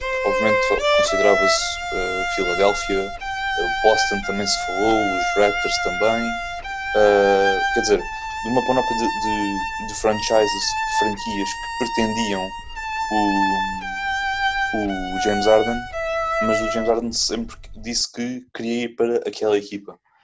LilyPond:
\new Staff \with { instrumentName = "violin" } { \time 4/4 \tempo 4 = 113 c''4. d''8 e''4 f''4~ | f''2 g''2 | f''1~ | f''8 g''2~ g''8 a''4~ |
a''2. ais''4 | a''4 ais''2. | a''2 g''2 | fis''2 e''2 | }